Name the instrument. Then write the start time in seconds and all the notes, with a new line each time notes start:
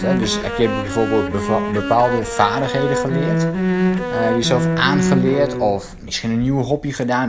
cello
0.00 F#3
0.24 G#3
0.44 A#3
0.64 C4
0.87 C#4
1.31 G#3
1.76 C#4
2.00 B3
2.22 A#3
2.64 B3
3.09 E3
3.53 F#3
3.97 B3
4.43 E3
4.83 F#3
5.30 B2